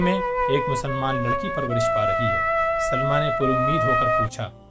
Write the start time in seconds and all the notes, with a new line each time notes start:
0.00 B4
0.86 C#5
1.69 E5
3.40 D#5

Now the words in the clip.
میں ایک مسلمان لڑکی پرورش پا رہی ہے۔ سلمان نے پر امید ہو کر پوچھا،